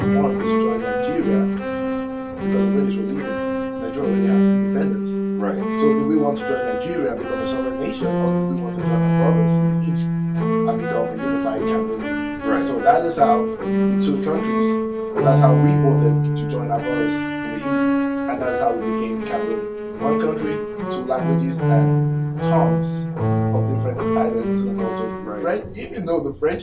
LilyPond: \new Staff \with { instrumentName = "double bass" } { \time 4/4 \tempo 4 = 75 g8 a8 b8 g8 c'4 g4 | c'4 g2 a4 | b4 c'4 f4 e4~ | e4 a8 b8 cis'8 a8 d'8 cis'8 |
b8 a8 g4 a4 d4~ | d4 d'4 cis'4 b8 a8 | gis4 a8 gis8 fis8 e8 d4 | e4 a,4 a8 g8 fis4 | }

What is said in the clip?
want to join Nigeria because the British were leaving? Nigeria already had its independence. Right. So did we want to join Nigeria and become a sovereign nation, or did we want to join our brothers in the east and become a unified Cameroon? Right. So that is how the two countries. That's how we voted to join our brothers in the east, and that is how we became Cameroon. One country, two languages, and tons of different identities and cultures. Right. French, even though the French